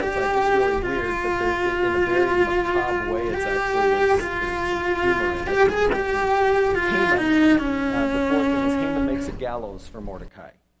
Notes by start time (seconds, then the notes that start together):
0.00 G4
0.82 F4
3.34 G4
4.20 F4
5.47 G4
5.69 G#4
5.92 G4
6.75 F4
7.17 D#4
7.58 C#4